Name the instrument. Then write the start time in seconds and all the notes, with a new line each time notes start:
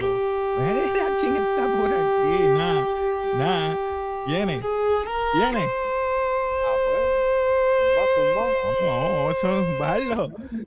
violin
0.00 G4
4.61 G#4
5.06 A#4
5.53 C5